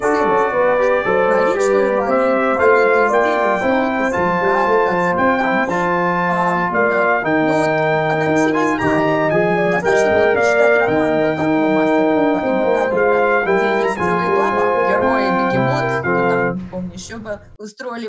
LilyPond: <<
  \new Staff \with { instrumentName = "trumpet" } { \time 4/4 \tempo 4 = 116 d''1 | e''4 f''4 g''2 | a''2 g''4 a''4~ | a''4 f''4 g''2~ |
g''8 gis''8 ais''4 gis''4 g''4 | f''4 g''2.~ | g''4 f''4 g''8. ais''16 gis''4~ | gis''4 g''2 f''4 | }
  \new Staff \with { instrumentName = "horn" } { \time 4/4 a'4 b'4 c''4 b'4 | c''2 d''4 c''4~ | c''1~ | c''4 d''4 ais'2~ |
ais'4 dis''4. d''8 dis''4 | d''4 dis''4 ais'2 | c''2 ais'4 gis'8 ais'8 | c''2~ c''8 ais'8 a'4 | }
  \new Staff \with { instrumentName = "trombone" } { \time 4/4 fis'4. g'8 a'4 g'4~ | g'4 f'2 e'4 | f'2~ f'8 e'8 f'4~ | f'2 dis'2~ |
dis'8 f'8 g'4 gis'4 ais'4~ | ais'2 dis'2~ | dis'4 f'4 e'4 f'4~ | f'2 e'4 c'4 | }
  \new Staff \with { instrumentName = "tuba" } { \time 4/4 d'8 cis'8 b4 fis4 g4 | c'4 a4 ais4 c'4 | f8 g8 a8 f8 c'4 f4~ | f4 ais4 dis2 |
dis'4 dis4 f4 g8 gis8 | ais4 dis4 dis'4. d'8 | c'8 ais8 gis4 g4 f8 g8 | gis8 ais8 c'4 c4 f4 | }
>>